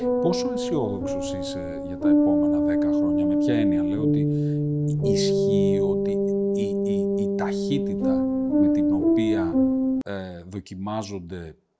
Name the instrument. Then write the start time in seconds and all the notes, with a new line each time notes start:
tuba
0.00 B3
1.00 C#4
2.01 D4
3.96 D3
5.01 G3
8.00 C4
8.50 D4
9.01 E4
9.52 C4